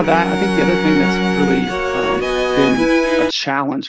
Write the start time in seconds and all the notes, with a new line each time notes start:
0.00 F#3 C#4 A#4 F#5
1.67 A#3 F#4 C#5
2.19 B3 D#5 G#5
2.76 E4 B4
3.03 D#4